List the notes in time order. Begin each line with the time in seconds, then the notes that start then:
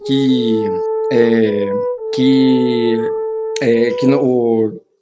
0.00 G#4
0.27 A4
1.43 B4
1.97 A4
3.70 B4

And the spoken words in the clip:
que. É, que. É, que no, o.